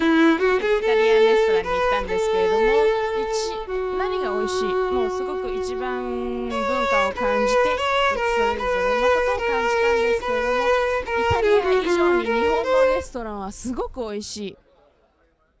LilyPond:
\new Staff \with { instrumentName = "violin" } { \time 4/4 \tempo 4 = 147 e'4 fis'8 gis'8 a'2 | b'4 a'2.~ | a'4 fis'2.~ | fis'1 |
cis''4. b'4. cis''4 | ais'4 b'2 ais'4~ | ais'4 b'2 ais'4 | gis'8 fis'8 f'4 ais'4 c''4 | }